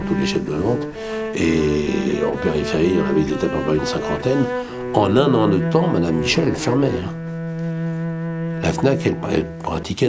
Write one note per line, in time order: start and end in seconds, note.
0.00 0.46 G3
0.47 0.94 D3
0.94 1.37 A3
1.37 1.84 D3
1.86 2.09 G3
2.12 2.33 A3
2.33 2.56 B3
2.56 2.80 A3
2.80 3.27 G3
3.29 3.75 C4
3.75 3.97 B3
3.97 4.20 A3
4.20 4.67 B3
4.69 5.15 B2
5.16 6.08 E3
6.08 6.31 B2
6.35 6.58 C#3
6.58 6.79 D#3
6.79 7.02 B2
7.02 9.83 E3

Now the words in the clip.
tous les chefs de vente. Et en périphérie, il avait, ils étaient à peu près une cinquantaine. En un an de temps, Madame Michel, fermait. Hein. La FNAC, elle, pratiquait